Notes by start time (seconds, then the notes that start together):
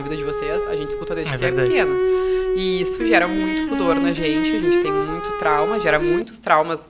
0.00 G#4
1.38 F#4
2.99 E4
3.22 D#4
3.67 C#4
4.17 D#4
4.62 F4
4.84 G4
5.06 G#4
5.99 F4